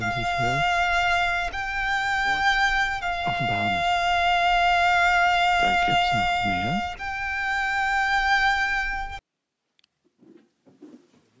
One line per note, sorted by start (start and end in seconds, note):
0.00 1.50 F5
1.52 3.01 G5
3.01 6.95 F5
6.98 9.19 G5